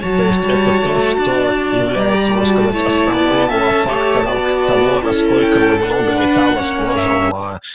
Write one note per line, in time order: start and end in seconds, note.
0.00 0.42 F#3
0.00 1.93 F#4
0.00 1.15 C#5
0.00 1.93 A5
0.43 0.81 G3
0.81 1.17 A3
1.17 1.94 D4
1.17 2.71 D5
1.93 2.70 G3
1.93 2.31 G4
1.93 2.36 A#5
2.33 2.72 F#4
2.33 5.40 A5
2.70 3.08 A3
2.70 3.49 E4
2.70 3.12 C#5
3.12 3.50 B3
3.12 3.48 D5
3.48 3.88 C#4
3.48 3.87 A4
3.48 3.87 E5
3.87 4.24 A3
3.87 4.25 G4
3.87 4.26 C#5
4.24 5.01 B3
4.24 5.02 F#4
4.24 5.03 D5
5.02 5.79 C#4
5.02 5.79 E4
5.02 6.16 A4
5.40 5.79 G5
5.80 6.57 D4
5.80 6.96 F#5
6.16 6.55 B4
6.56 7.31 A#3
6.56 7.31 C#4
6.56 7.31 C#5
6.96 7.31 E5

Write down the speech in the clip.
То есть это то, что является, можно сказать, основным фактором того, насколько мы много металла сможем э,